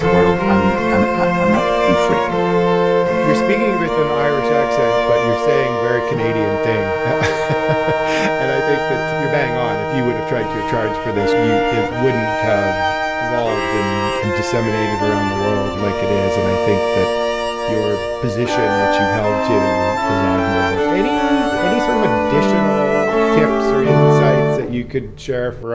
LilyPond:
<<
  \new Staff \with { instrumentName = "violin" } { \time 4/4 \tempo 4 = 78 c''2 d''8. cis''16 c''4~ | c''4 d''2. | g''1~ | g''2~ g''8 f''4 g''8~ |
g''4. ais''4 a''4.~ | a''8 ais''2.~ ais''8 | g''4 a''4. g''8 fis''4~ | fis''4 e''2 d''4 | }
  \new Staff \with { instrumentName = "violin" } { \time 4/4 a'8 ais'8 c''4. ais'8 a'4 | c''4 ais'2.~ | ais'1~ | ais'1~ |
ais'4. c''2 d''8~ | d''1~ | d''4 c''4 a'2 | b'2 a'8 g'8 fis'4 | }
  \new Staff \with { instrumentName = "trombone" } { \time 4/4 f'1~ | f'1 | dis'1~ | dis'2~ dis'8 ais4 dis'8~ |
dis'4. g'4 f'4.~ | f'1 | d'4 dis'4 e'4 d'4~ | d'2 cis'4 a4 | }
  \new Staff \with { instrumentName = "double bass" } { \time 4/4 f8 g8 a8 f8 ais4 f4 | a4 ais2. | dis1~ | dis4. dis'4 d'4 dis'8~ |
dis'4. e'4 f'8 e'8 d'8 | c'8 ais2.~ ais8 | b4 c'4 cis'4 d'8 cis'8 | b8 a8 g4 a4 d4 | }
>>